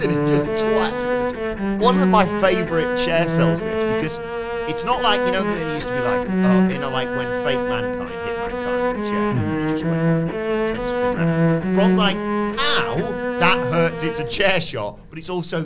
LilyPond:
\new Staff \with { instrumentName = "cello" } { \time 4/4 \tempo 4 = 134 d4 a4 b4 a8 g8 | fis4 gis8 a8 b4 e4 | a4 ais2 b4 | gis8 ais8 b4 fis4 b4~ |
b2 ais4 b4 | gis4 dis4 e4 a4 | b4 e4 fis4 gis4 | ais4 b2 ais4 | }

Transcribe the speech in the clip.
in and just twats him with the. Chair. One of my favorite chair sells this because it's not like you know they used to be like uh, you know like when fake mankind hit mankind with a chair and he just went what the turn spin round. Bron's like. Ow, that hurts. It's a chair shot, but it's also